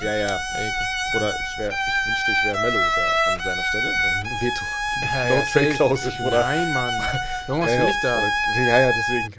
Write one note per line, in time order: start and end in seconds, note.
0.00 1.69 F#5
1.70 2.53 G5
2.53 3.38 E5
3.39 4.23 F#5
4.24 5.93 G#5
5.95 7.60 F#5
7.60 9.28 G#5